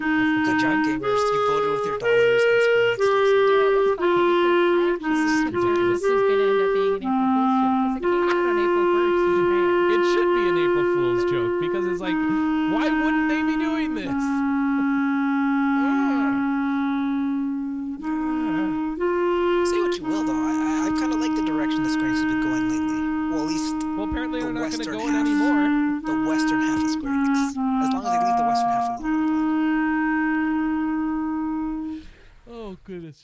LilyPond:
\new Staff \with { instrumentName = "clarinet" } { \time 4/4 \tempo 4 = 60 dis'4 gis'4 ais'4 g'4 | f'4 dis'8 f'8 g'4 c'4 | f'1 | dis'2 cis'2~ |
cis'2 dis'4 f'4 | dis'1~ | dis'4 d'4 dis'4 cis'8 c'8 | ais4 dis'2. | }